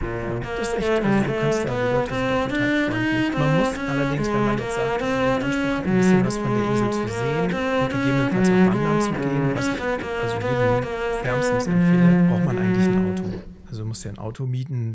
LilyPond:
\new Staff \with { instrumentName = "cello" } { \time 4/4 \tempo 4 = 144 ais,4 ais4 a8 g8 a4 | b4 c'4 d'4 dis'4 | c'4 cis'4 gis4 ais4 | c'4 cis'4 fis4 gis4~ |
gis4 ais4 c'4 cis'4 | fis4 gis4 cis4 cis'8 b8 | ais4 b4 ais4 b4 | f2 fis2 | }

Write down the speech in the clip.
ja, das ist echt, also du kannst da, die Leute sind auch total freundlich. Man muss allerdings, wenn man jetzt sagt, so den Anspruch hat, ein bisschen was von der Insel zu sehen und gegebenenfalls auch wandern zu gehen, was ich also jedem wärmstens empfehle, braucht man eigentlich ein Auto. Also du musst ja ein Auto mieten.